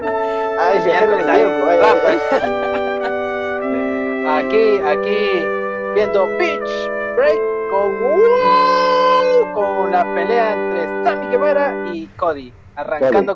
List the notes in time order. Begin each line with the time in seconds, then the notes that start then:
0.00 C#4 A4 E5 A5
1.19 D4 D5 F#5
1.81 C#4
2.39 B3 G4 G5
3.00 F#5
3.61 C4 E5
4.20 C5
4.77 G3 B4 D5
6.00 G#3 E4 E5
6.60 D5
7.21 A3 A4 C5
7.80 G3
8.38 F#3 D4
9.58 G3 G4 B4